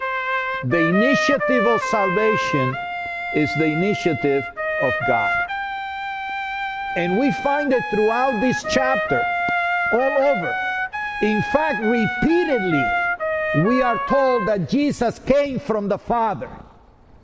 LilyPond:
\new Staff \with { instrumentName = "trumpet" } { \time 4/4 \tempo 4 = 132 c''4. d''8 dis''4 d''4 | c''2 f''2~ | f''2 dis''4 f''4 | g''1~ |
g''4 gis''2 dis''4 | f''2 dis''8 f''8 fis''4 | gis''2 fis''4 gis''8 fis''8 | f''4 dis''4 cis''4 c''4 | }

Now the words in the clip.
The initiative of salvation is the initiative of God. And we find it throughout this chapter, all over. In fact, repeatedly, we are told that Jesus came from the Father.